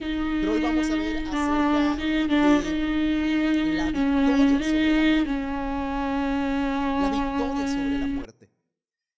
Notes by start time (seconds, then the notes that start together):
0.00 D#4
1.32 D4
1.98 D#4
2.29 D4
2.63 D#4
3.94 C#4
4.60 D#4
5.25 C#4